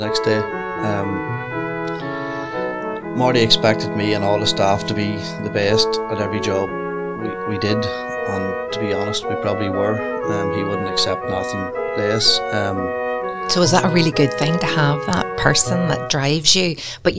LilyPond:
<<
  \new Staff \with { instrumentName = "trumpet" } { \time 4/4 \tempo 4 = 119 cis''2 b'2 | a'2 b'2~ | b'2.~ b'16 cis''8.~ | cis''2.~ cis''16 dis''8.~ |
dis''4~ dis''16 e''4 fis''8 e''8 dis''8.~ | dis''16 cis''2 dis''4 e''8.~ | e''16 fis''4 dis''4 cis''8. b'4 | dis''4 cis''2 dis''4 | }
  \new Staff \with { instrumentName = "horn" } { \time 4/4 a'2. gis'4 | e'4 dis'4 e'2~ | e'1~ | e'16 fis'4 gis'4 ais'4 b'8.~ |
b'2~ b'16 cis''4. b'16~ | b'4~ b'16 ais'4 b'4.~ b'16~ | b'16 cis''4 b'4~ b'16 ais'8 fis'4 | b'2 ais'4 b'4 | }
  \new Staff \with { instrumentName = "trombone" } { \time 4/4 e'4 fis'2 e'4 | cis'4 b8 a8 gis2~ | gis2.~ gis16 a8.~ | a4~ a16 cis'4 fis'4.~ fis'16~ |
fis'4~ fis'16 gis'4 fis'4. gis'16 | a'16 gis'4 fis'2 gis'8.~ | gis'16 fis'2~ fis'8. dis'4 | gis'2 fis'2 | }
  \new Staff \with { instrumentName = "tuba" } { \time 4/4 a8 gis8 fis8 e8 dis8 b,8 e4 | cis4 fis4 e2~ | e2.~ e16 a8.~ | a16 fis4 f4 fis4 b8.~ |
b16 ais4 gis4 ais4 b8.~ | b16 e4 fis4 b4 ais8 gis16~ | gis16 ais4 b4 fis8. b,4 | gis8 fis8 e8 cis8 fis4 b,4 | }
>>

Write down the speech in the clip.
next day. Um, Marty expected me and all the staff to be the best at every job we, we did, and to be honest, we probably were. Um, he wouldn't accept nothing less. Um, So is that a really good thing to have that person that drives you, but